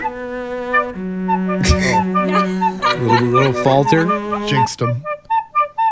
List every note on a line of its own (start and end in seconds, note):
0.00 0.94 B3
0.94 2.79 F#3
2.79 3.73 B2
3.76 4.65 G#3